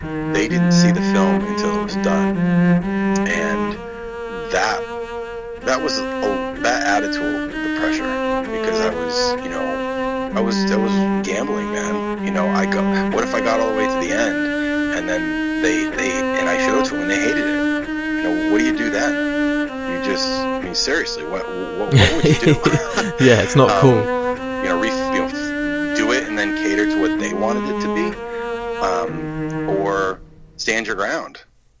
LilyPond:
\new Staff \with { instrumentName = "cello" } { \time 4/4 \tempo 4 = 64 dis8 f8 g8 gis8 g8 f8 g8 gis8 | ais2 c'4 d'4 | dis'8 c'8 a8 b8 c'4 g4 | gis4 g4 c'4 d'4 |
dis'4 c'4 d'4 dis'4 | d'4 c'4 ais2~ | ais4 b4 c'4 d'4 | dis'4 gis4 ais4 dis4 | }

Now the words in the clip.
they didn't see the film until it was done, and that that was a, that added to the pressure because I was, you know, I was I was gambling, man. You know, I go. What if I got all the way to the end, and then they they and I showed it to them and they hated it? You know, what do you do then? You just, I mean, seriously, what what, what would you do? yeah, it's not Um, cool. you know, ref, you know, f- do it and then cater to what they wanted it to be, um, or stand your ground.